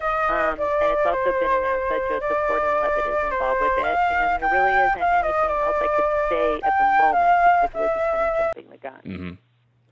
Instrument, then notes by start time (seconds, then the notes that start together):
flute
0.00 D#5
0.57 D5
1.12 C5
2.20 D5
3.30 C5
3.83 F5
4.41 G5
4.99 F5
5.23 D#5
5.48 D5
6.62 G5
7.12 F5
7.73 E5